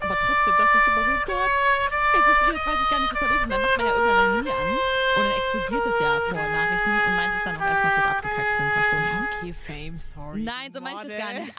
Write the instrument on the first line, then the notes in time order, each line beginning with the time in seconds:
oboe
0.00 D5
1.27 C#5
1.90 D5
2.54 D#5
3.14 D5
3.49 C5
3.79 A#4
4.45 C5
5.71 A#4
6.34 G#4
7.58 G4
8.23 G#4